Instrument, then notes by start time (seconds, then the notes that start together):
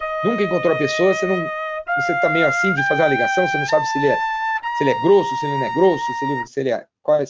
trumpet
0.00 D#5
1.87 F5
2.77 G5
3.68 A5
4.62 A#5